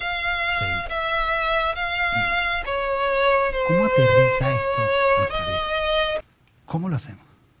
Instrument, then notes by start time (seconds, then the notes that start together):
violin
0.00 F5
0.89 E5
1.75 F5
2.65 C#5
3.52 C5
4.42 C#5
5.29 D#5